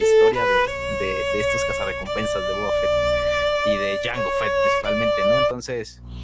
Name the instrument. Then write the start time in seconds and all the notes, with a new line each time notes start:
violin
0.00 A4
0.34 B4
0.67 C#5
2.05 D5
4.14 C#5
4.84 D5